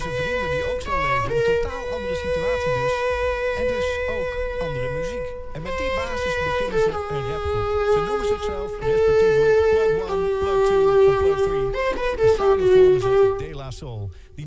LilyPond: \new Staff \with { instrumentName = "viola" } { \time 4/4 \tempo 4 = 143 b'2 cis''4 ais'4 | b'1~ | b'1~ | b'4. c''4 b'4. |
a'8 gis'2.~ gis'8~ | gis'4 a'2. | g'1 | c''8 b'8 a'8 g'8 fis'4 g'4 | }